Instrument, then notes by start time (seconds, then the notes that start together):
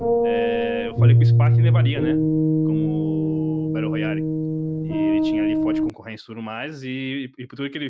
tuba
0.00 A#3
0.96 A#2
1.97 D#3
4.89 D#4